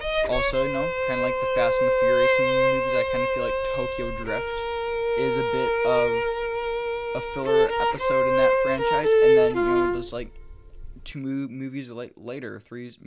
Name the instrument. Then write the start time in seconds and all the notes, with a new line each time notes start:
violin
0.00 D#5
0.32 C#5
0.52 C5
4.26 A#4
7.45 A4
7.69 A#4
7.99 C5
8.77 A#4
9.03 A4
9.54 F4